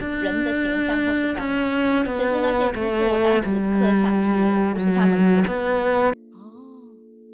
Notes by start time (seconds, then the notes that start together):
0.00 D4
1.38 C#4
2.05 B3
2.74 A3
3.45 G3
4.76 F#3
5.47 B3